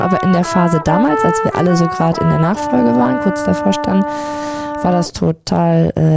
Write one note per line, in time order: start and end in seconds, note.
0.00 0.42 F#4
0.42 0.85 E4
0.86 1.07 D4
1.08 1.51 A4
1.51 1.68 G4
1.68 2.11 F#4
2.13 2.54 E4
2.54 5.09 D4